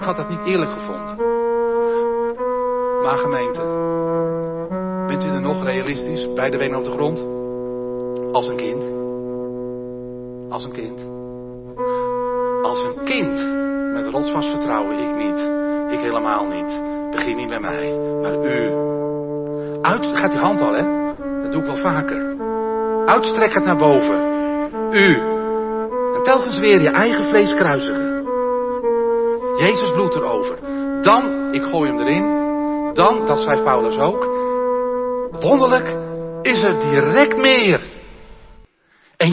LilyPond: \new Staff \with { instrumentName = "bassoon" } { \time 4/4 \tempo 4 = 51 gis4 ais4 b4 e4 | fis4 b,2.~ | b,2 b4 cis'4 | d'2. d4~ |
d4 d'4 cis'4 a4 | d'4 a4 b8 cis'8 d'8 cis'8 | b8 ais8 b4 cis'4 d'4 | a4 b4 e4 a4 | }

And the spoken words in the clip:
had dat niet eerlijk gevonden. Maar gemeente, bent u er nog realistisch, beide benen op de grond? Als een kind. Als een kind. Als een kind met rotsvast vertrouwen, ik niet. Ik helemaal niet. Begin niet bij mij, maar u. Uit, gaat die hand al, hè? Dat doe ik wel vaker. Uitstrek het naar boven. U. En telkens weer je eigen vlees kruisigen. Jezus bloed erover. Dan, ik gooi hem erin. Dan, dat schrijft Paulus ook. Wonderlijk is er direct meer. En